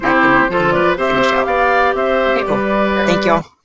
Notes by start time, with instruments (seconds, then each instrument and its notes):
0.00 bassoon C4, clarinet E4, oboe G4, flute C5
0.49 bassoon F3, clarinet F4, oboe A4
0.70 oboe B4, flute D5
0.96 bassoon C4, clarinet G4, oboe C5, flute E5
1.44 bassoon B3, oboe D5, flute F5
1.94 bassoon C4, oboe C5, flute E5
2.40 oboe B4, flute D5
2.47 bassoon G3